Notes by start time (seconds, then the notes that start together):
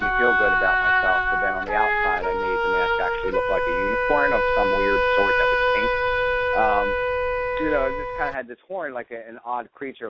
0.00 F#4
1.67 G#4
2.21 A#4
3.32 B4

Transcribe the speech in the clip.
me feel good about myself, but then on the outside I made the mask actually look like a unicorn of some weird sort that was pink. Um, you know, it just kind of had this horn like a, an odd creature.